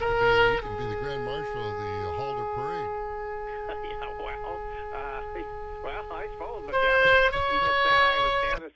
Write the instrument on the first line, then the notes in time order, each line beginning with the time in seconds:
oboe
0.00 A#4
0.62 G#4
6.72 C5
7.31 C#5